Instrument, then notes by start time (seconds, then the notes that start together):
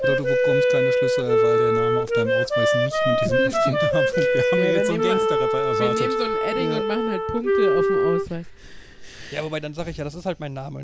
clarinet
0.00 C5
0.23 B4
1.25 A4
2.08 A#4
2.25 C5
2.49 D5
2.90 D#5
3.29 C5
3.52 E5
3.72 D5
3.91 C5
4.12 B4
4.96 A4
7.43 G4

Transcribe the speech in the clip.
Oder du bekommst keine Schlüssel, weil der Name auf deinem Ausweis nicht mit diesem Punkt A. Punkt. Wir haben Ja, jetzt so einen Gangster-Rapper Wir nehmen erwartet. so ein Edding Ja. und machen halt Punkte auf dem Ausweis. Ja, wobei dann sage ich ja, das ist halt mein Name.